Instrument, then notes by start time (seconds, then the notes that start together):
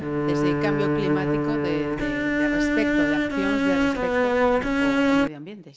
cello
0.00 D3
1.99 D4
3.30 C#4
3.95 B3
4.63 C#4